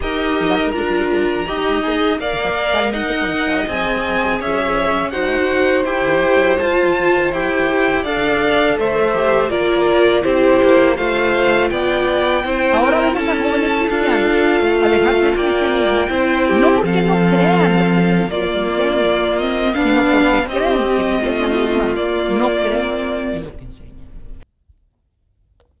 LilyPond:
<<
  \new Staff \with { instrumentName = "violin" } { \time 4/4 \tempo 4 = 82 dis''4 ais''2 f''4 | fis''4 gis''4 e''4 fis''4 | g''4 a''4 g''4 f''4 | e''4 d''4 c''4 f''4 |
g''2 a''4 f''4~ | f''4 g''2 f''4~ | f''4 d''4. dis''8 f''4 | dis''2 d''2 | }
  \new Staff \with { instrumentName = "violin" } { \time 4/4 ais'2 dis''4 d''4 | dis''2 cis''4 c''4~ | c''2. d''4 | c''4 ais'4 g'4 c''4 |
d''4 c''8 ais'8 a'2~ | a'4 d''4 c''8 g'8 a'4~ | a'4 f'2 d'4 | g'4 f'2. | }
  \new Staff \with { instrumentName = "viola" } { \time 4/4 g'4 f'4 g'8 gis'8 ais'4~ | ais'4 gis'2 fis'4 | g'4 f'4 g'4 a'4~ | a'8 g'8 f'4 e'4 f'4~ |
f'4 e'2 f'4~ | f'2 e'4 c'4~ | c'4 ais4. c'8 d'4 | c'2 ais4 c'4 | }
  \new Staff \with { instrumentName = "cello" } { \time 4/4 dis'4 d'4 dis'4 ais4 | dis'4 c'4 cis'4 dis'4 | e'4 f'4 e'4 d'4 | a4 ais4 c'8 ais8 a4 |
b4 c'4 cis'4 d'4 | a4 ais4 c'4 f4~ | f4 ais2 b4 | c'4 a4 ais2 | }
>>